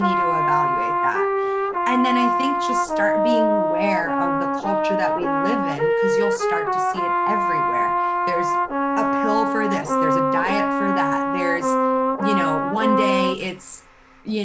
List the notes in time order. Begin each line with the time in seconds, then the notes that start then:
0.00 F4
1.14 G4
1.73 F4
2.88 D#4
4.04 C#4
4.63 D#4
5.22 C#4
5.78 A#4
6.39 G#4
6.66 F#4
6.96 F4
8.69 C#4
9.87 C4
10.48 C#4
11.59 C4
12.20 C#4
12.78 C4